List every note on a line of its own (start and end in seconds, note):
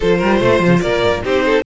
0.00 0.22 F3
0.00 1.23 F4
0.00 0.18 A4
0.00 0.80 C5
0.18 0.40 G3
0.18 0.38 A#4
0.40 0.59 A3
0.40 0.81 C5
0.59 0.80 F3
0.80 1.23 A#3
0.80 1.23 A#4
0.80 1.21 D5
1.23 1.62 C4
1.23 1.62 D#4
1.23 1.44 G4
1.23 1.62 C5
1.45 1.62 A4